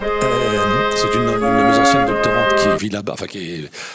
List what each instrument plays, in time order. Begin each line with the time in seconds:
0.00 bassoon G#3, clarinet G#4, oboe C5, flute D#5
1.40 bassoon C#4, oboe C#5, flute F5
2.06 bassoon G#3, oboe C5, flute D#5
2.45 clarinet G4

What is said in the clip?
Euh, c'est une, de mes anciennes doctorantes qui vit là-bas, enfin qui